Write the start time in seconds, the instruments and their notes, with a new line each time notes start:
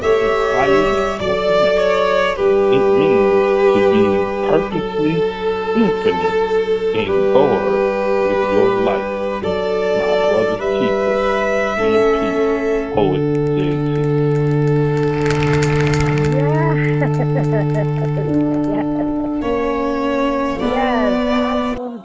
0.00 tuba A3, viola G4, violin C#5 E5
0.60 tuba G3
1.18 tuba F#3, viola A4, violin D5
1.77 violin C#5
2.35 tuba G3, viola D4, violin G4 B4
4.70 tuba F#3, violin A4
7.05 tuba G3, violin G4 B4
9.42 tuba F#3, violin A4 D5
10.58 tuba G3, violin B4 E5
11.76 tuba A3, viola C#4, violin A4
12.92 tuba D3, viola D4, violin F#5
18.26 tuba D4
19.40 tuba A#3, viola C#4, violin C#5
20.58 viola B3, tuba B3, violin D5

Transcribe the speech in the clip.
and higher than the Smoky Mountains. It means to be purposely infinite in guard with your life. My brother's keeper, in peace, poet JT. Yes. Yes, I love